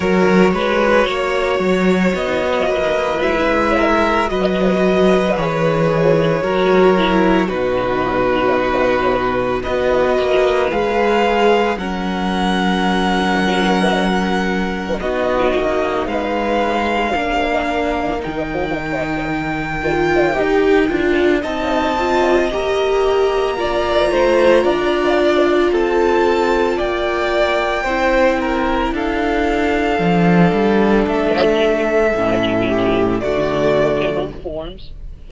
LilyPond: <<
  \new Staff \with { instrumentName = "violin" } { \time 4/4 \tempo 4 = 56 cis''2 dis''4 e''4 | dis''4 cis''2 b'4~ | b'4 dis''4 f''4 fis''4~ | fis''2 dis''4 f''4~ |
f''4 g''2. | a''4 ais''2. | a''4 g''2 f''4~ | f''4 e''2 d''4 | }
  \new Staff \with { instrumentName = "violin" } { \time 4/4 ais'8 b'8 cis''4. b'4 ais'8 | b'2 ais'4 fis'4~ | fis'4 b'2 ais'4~ | ais'2 fis'4 b'4 |
ais'1 | dis''2 d''8 c''8 d''4 | a'4 d''4 c''8 ais'8 a'4~ | a'2~ a'8 g'8 fis'4 | }
  \new Staff \with { instrumentName = "viola" } { \time 4/4 fis'2. e'4 | fis'4 gis'4 fis'8 e'8 dis'4~ | dis'4 fis'4 gis'4 cis'4~ | cis'2 dis'2 |
d'4 dis'4. f'8 g'8 f'8 | dis'8 f'8 g'4 f'2~ | f'2 e'2 | d'2 cis'4 a4 | }
  \new Staff \with { instrumentName = "cello" } { \time 4/4 fis8 gis8 ais8 fis8 b8 ais8 gis4 | fis4 e4 fis4 b,4~ | b,4 b8 ais8 gis4 fis4~ | fis2 b8 ais8 gis4 |
ais4 dis2 dis'8 d'8 | c'4 ais4. a8 d'4 | c'4 ais4 c'4 d'4 | f8 g8 a4 a,4 d4 | }
>>